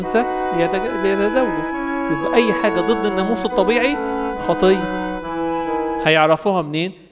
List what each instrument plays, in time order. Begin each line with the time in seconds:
0.00 bassoon D#4, clarinet F#4, oboe B4, flute F#5
0.85 clarinet E4, bassoon E4, flute G#5
1.31 bassoon D#4
1.71 bassoon C#4, oboe C#5
2.17 bassoon B3
2.59 bassoon A3, flute F#5
3.08 bassoon F#3
3.47 bassoon B3, clarinet D#4, oboe B4
3.91 bassoon A3, clarinet C#4
4.33 bassoon G#3, clarinet D#4
4.78 bassoon F#3
5.20 bassoon E3, clarinet E4, flute G#5
5.64 bassoon D#3